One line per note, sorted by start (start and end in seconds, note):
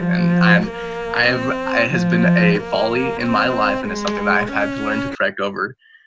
0.00 0.62 F3
0.62 1.24 A#3
1.24 1.88 C4
1.90 2.55 F3
2.57 3.21 A#3
3.21 3.85 C4
3.85 4.48 G#3
4.48 5.12 C#4